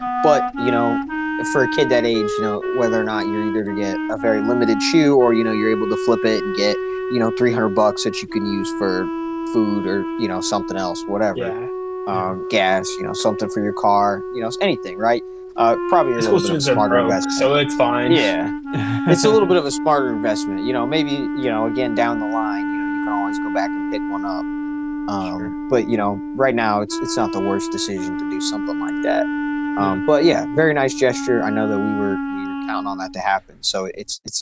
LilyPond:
\new Staff \with { instrumentName = "clarinet" } { \time 4/4 \tempo 4 = 58 b8 cis'8 dis'4 gis'8 fis'8 e'8 dis'8 | cis'4 fis'2. | e'2. fis'4~ | fis'2. f'4 |
cis'4 d'4 cis'4 d'4~ | d'1~ | d'2 e'4 d'4~ | d'2 cis'2 | }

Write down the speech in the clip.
but you know, for a kid that age, you know, whether or not you're either to get a very limited shoe or you know you're able to flip it and get you know 300 bucks that you can use for food or you know something else, whatever yeah. Yeah. um, gas, you know, something for your car, you know, anything, right? Uh, probably a The little bit of a students are smarter broke, investment. so it's fine. yeah, it's a little bit of a smarter investment. You know, maybe you know, again down the line, you know, you can always go back and pick one up. Um, Sure. But you know, right now, it's it's not the worst decision to do something like that. Yeah. Um, But yeah, very nice gesture. I know that we were we were counting on that to happen, so it's it's